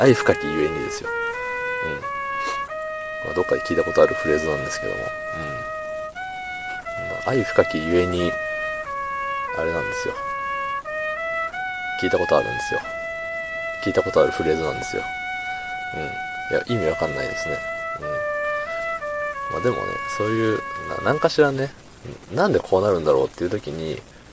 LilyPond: \new Staff \with { instrumentName = "trumpet" } { \time 4/4 \tempo 4 = 90 gis'4. ais'8 b'4 cis''4 | dis''1~ | dis''4~ dis''16 fis''4 e''4.~ e''16~ | e''16 dis''4 cis''4 b'4 cis''8.~ |
cis''16 dis''8 e''8 fis''4 gis''4 e''8.~ | e''4~ e''16 fis''2~ fis''8.~ | fis''4 e''2 d''4 | e''8 d''8 cis''2. | }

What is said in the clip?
愛深きゆえにですよ。うん。まあ、どっかで聞いたことあるフレーズなんですけども。うん。愛深きゆえに、あれなんですよ。聞いたことあるんですよ。聞いたことあるフレーズなんですよ。うん。いや、意味わかんないですね。うん。まあでもね、そういう、な、なんかしらね、なんでこうなるんだろうっていう時に、